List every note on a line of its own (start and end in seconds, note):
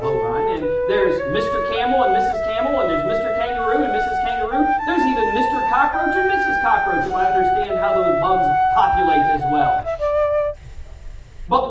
0.00 0.58 A4
0.60 1.17 B4
1.17 1.75 C#5
1.75 2.33 F#5
2.33 3.45 E5
3.45 4.46 F#5
4.50 4.78 G5
4.78 5.91 A5
5.91 7.07 G5
7.08 7.65 F#5
7.68 8.23 E5
8.23 8.81 F#5
8.81 9.38 G5
9.39 9.82 F#5
9.83 9.98 E5
9.98 10.56 D5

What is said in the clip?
bovine. And there's Mr. Camel and Mrs. Camel, and there's Mr. Kangaroo and Mrs. Kangaroo. There's even Mr. Cockroach and Mrs. Cockroach, if I understand how those bugs populate as well. But